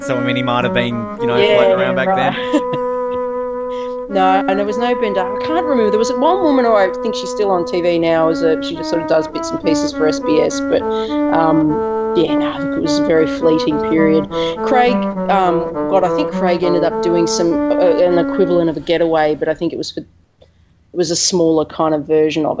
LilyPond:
\new Staff \with { instrumentName = "bassoon" } { \time 4/4 \tempo 4 = 103 cis'4 fis8 gis8 ais4 fis4 | b2. cis'4 | b1~ | b2 cis'4 dis'4 |
e'8 d'8 cis'8 b8 cis'8 a8 d'4 | a4 d'8 cis'8 d'8 cis'8 b8 a8 | g8 e8 a8 g8 fis8 e8 d8 e8 | fis8 d8 a4 d'4 cis'4 | }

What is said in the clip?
So I mean he might have been you know floating around back then. then. No, and there was no Ben Dark. I can't remember. There was one woman, or I think she's still on TV now. As a she just sort of does bits and pieces for SBS, but um, yeah, no, look, it was a very fleeting period. Craig, um, God, I think Craig ended up doing some uh, an equivalent of a getaway, but I think it was for it was a smaller kind of version of